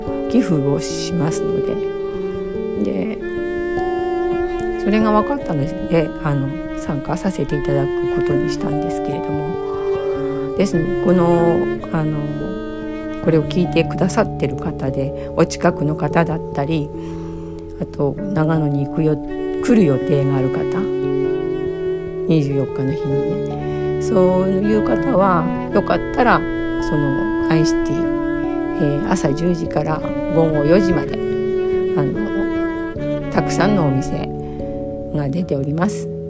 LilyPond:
\new Staff \with { instrumentName = "viola" } { \time 4/4 \tempo 4 = 56 g'2. f'4~ | f'4 dis'2 f'4 | g'2 f'4 dis'4~ | dis'4 gis'2.~ |
gis'2 fis'2~ | fis'4 gis'4 fis'4 e'8 b8 | e'1 | d'8 e'8 fis'4 e'8. d'16 cis'4 | }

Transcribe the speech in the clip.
寄付をしますので。でそれが分かったのであの参加させていただくことにしたんですけれども。ですね。このあのこれを聞いてくださってる方でお近くの方だったりあと長野に行くよ来る予定がある方 24日の日にね。そういう方はよかったらそのアイシティ、えー、朝10時から 午後4時まで あのたくさんのお店が出ております。